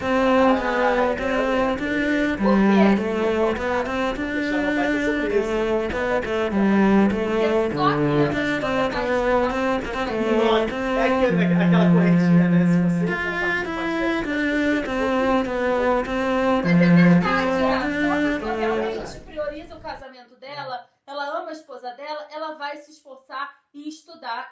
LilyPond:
\new Staff \with { instrumentName = "cello" } { \time 4/4 \tempo 4 = 101 c'4 b4 c'4 d'4 | g4 a4 b8 c'8 d'4~ | d'4 a4 b8 a8 g4 | a4 d4 d'8 c'8 b4 |
c'8 ais16 c'16 a4 c'4 f4~ | f2 f'4 e'4 | d'4 c'4 b4 c'4 | f4 c'4 d'4 a4 | }